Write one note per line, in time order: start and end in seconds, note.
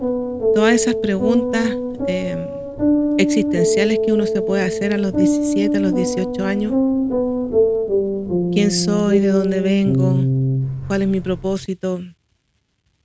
0.00 0.39 B3
0.39 1.18 A3
1.18 1.97 B3
1.99 2.78 C#4
2.78 3.54 D4
3.54 5.12 A3
5.13 5.92 D4
5.92 6.69 B3
6.69 7.09 C4
7.10 7.49 B3
7.51 7.88 A3
7.88 8.27 G3
8.29 9.06 F3
9.06 9.85 G3
9.85 10.64 C3